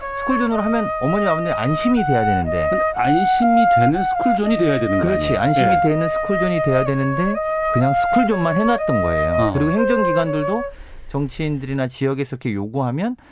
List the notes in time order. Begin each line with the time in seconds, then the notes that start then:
0.00 C#5
0.50 D#5
1.95 F#5
2.44 D#5
2.93 F#5
3.41 F5
3.92 F#5
4.14 F5
4.41 D#5
5.39 F5
5.88 D#5
6.85 C#5
7.34 D#5
7.80 F5
8.30 C#5
8.78 D#5
9.53 C#5
9.76 C5
10.24 C#5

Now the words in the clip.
스쿨존으로 하면 어머님 아버님 안심이 돼야 되는데. 안심이 되는 스쿨존이 돼야 되는 거예요. 그렇지. 안심이 예. 되는 스쿨존이 돼야 되는데 그냥 스쿨존만 해놨던 거예요. 어. 그리고 행정기관들도 정치인들이나 지역에서 이렇게 요구하면